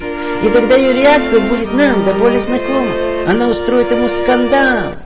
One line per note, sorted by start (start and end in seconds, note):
0.00 0.83 A#3
0.00 0.83 D4
0.00 1.62 F4
0.00 0.82 A#4
0.82 1.64 A3
0.82 1.63 C4
0.82 1.64 F5
1.63 2.45 G3
1.63 2.45 G4
1.63 2.45 A#4
1.63 3.29 D#5
2.45 3.27 A3
2.45 4.94 F4
2.45 3.28 C5
3.28 4.92 A#3
3.28 4.92 A#4
3.28 4.93 D5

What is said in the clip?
И тогда ее реакция будет нам да более знакома. Она устроит ему скандал.